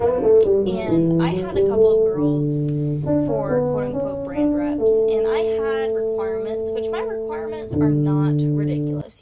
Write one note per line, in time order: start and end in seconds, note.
0.00 0.21 B3
0.23 0.44 A3
0.44 0.64 G3
0.64 0.86 F#3
0.88 1.30 E3
1.30 1.52 F#3
1.53 1.74 G3
1.74 2.14 A3
2.14 3.01 D3
3.06 3.26 D4
3.26 3.48 C#4
3.49 3.92 B3
3.92 4.35 C#4
4.35 4.78 D4
4.78 7.72 A3
7.72 9.01 D3